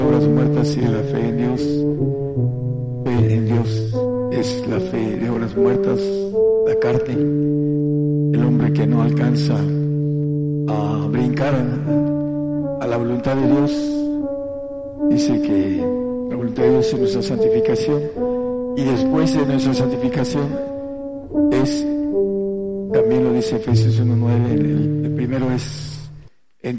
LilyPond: \new Staff \with { instrumentName = "tuba" } { \time 4/4 \tempo 4 = 76 d4 cis4 d8 cis8 b,4 | a,4 b4 fis4 g4 | a4 d2.~ | d2. d'4 |
cis'4 d'4 cis'4 d'4 | b4 a8 g8 a4 b4 | c'4 b4 cis'4 d'4 | g4 a4 a,4 d4 | }